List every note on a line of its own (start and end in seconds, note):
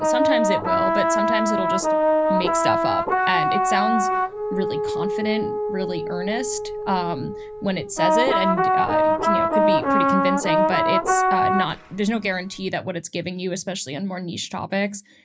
0.00 0.61 D#4
0.65 1.83 E4
1.83 2.44 D#4
2.45 3.07 E4
3.09 4.30 F#4
4.30 7.96 G#4
7.96 8.27 D#4
8.29 8.57 E4
8.57 8.87 F#4
8.88 9.19 D#4
9.21 9.51 E4
9.51 9.82 D#4
9.82 10.43 C#4
10.44 10.72 D#4
10.72 11.03 E4
11.07 11.68 F#4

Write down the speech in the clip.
Sometimes it will, but sometimes it'll just make stuff up, and it sounds really confident, really earnest um, when it says it, and uh, you know could be pretty convincing. But it's uh, not. There's no guarantee that what it's giving you, especially on more niche topics,